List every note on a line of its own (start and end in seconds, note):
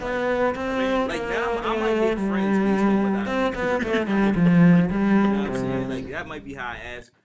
0.00 0.55 B3
0.55 1.09 C4
1.10 1.63 A#3
1.63 2.16 A3
2.16 3.25 G3
3.25 3.52 C4
3.54 3.82 B3
3.83 4.06 A3
4.06 4.34 G3
4.35 4.89 F3
4.90 5.44 G3
5.48 6.02 C3